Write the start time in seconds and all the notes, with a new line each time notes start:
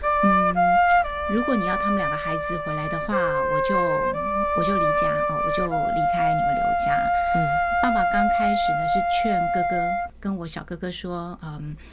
0.02 D5
0.54 F5
1.03 D5
3.11 C5
4.13 D5
5.69 F5